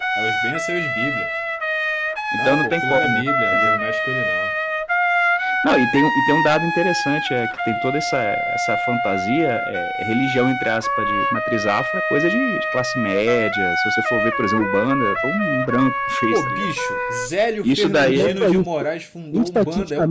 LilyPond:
\new Staff \with { instrumentName = "trumpet" } { \time 4/4 \tempo 4 = 111 fis''4 e''2 dis''4 | gis''4 fis''4 e''4 dis''4~ | dis''4 f''4 fis''8 gis''8 ais''4 | gis''4. fis''8 f''2~ |
f''2 fis''2 | cis''4 dis''2.~ | dis''8 e''8 fis''4 dis''8 cis''8 b'8 cis''8 | e''8 dis''8 cis''2 b'4 | }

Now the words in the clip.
É os bens e os Bíblia. Então não, não tem como. é Bíblia, entendeu? não mexe com ele não. Não, e tem, e tem um dado interessante, é que tem toda essa, essa fantasia, é, religião, entre aspas, de matriz afro, é coisa de, de, classe média. Se você for ver, por exemplo, o Banda, foi um branco que fez. Pô, tá bicho, Zélio Isso Fernandino daí, é de Moraes fundou um Banda, é um